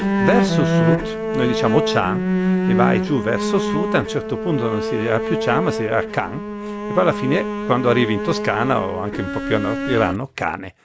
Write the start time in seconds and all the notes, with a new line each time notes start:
0.00 G3
0.48 E3
1.00 A3
2.04 F#3
3.06 G#3
4.04 A3
6.08 G#3
9.15 C#4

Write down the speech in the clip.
Verso sud, noi diciamo Chan, e vai giù verso sud, a un certo punto non si dirà più Chan, ma si dirà Can, e poi alla fine, quando arrivi in Toscana o anche un po' più a nord, diranno cane.